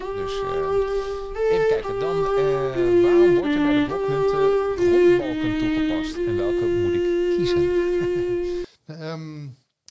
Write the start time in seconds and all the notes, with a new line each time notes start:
0.00 G4
1.35 A4
1.83 G4
2.75 F4
3.43 D4
3.89 G4
4.77 F4
5.20 D#4
6.15 F4